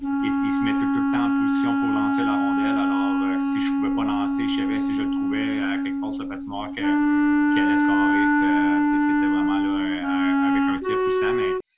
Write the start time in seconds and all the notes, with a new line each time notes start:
0.00 C#4
6.79 D4
9.99 C#4
10.81 F#4